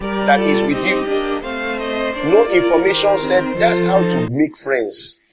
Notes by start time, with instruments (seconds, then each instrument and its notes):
0.00 cello G3, viola G4, violin A#4 D5
0.34 viola F4, violin A4
0.69 cello C4, viola D#4, violin G4 D#5
1.06 cello A#3, viola D4
1.41 cello A3, viola C4, violin C5 F5
1.78 violin D#5
2.14 cello A#3, viola D4, violin D5
2.47 viola F4, violin A#4
2.85 cello D#3, viola G4, violin C5
3.18 viola C4
3.55 cello F3, viola F4, violin A4
3.94 viola D#4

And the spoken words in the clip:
that is with you. No information said, that's how to make friends.